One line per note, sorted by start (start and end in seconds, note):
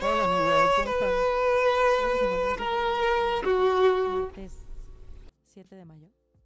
0.00 0.85 C#5
0.85 2.57 B4
2.57 3.43 A#4
3.44 4.29 F#4